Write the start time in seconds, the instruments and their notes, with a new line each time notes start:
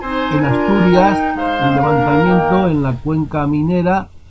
0.00 bassoon C4, clarinet D#4, oboe C5, flute G#5
0.42 bassoon D4, clarinet F4, oboe A#4
0.91 bassoon D#4, clarinet D#4, flute G5
1.34 bassoon G#3, oboe C5, flute F5
1.58 clarinet D4
1.69 clarinet C4
1.78 bassoon A#3, clarinet D4, oboe A#4
2.24 bassoon D#3, clarinet A#3, flute G5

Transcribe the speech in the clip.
en Asturias el levantamiento en la cuenca minera,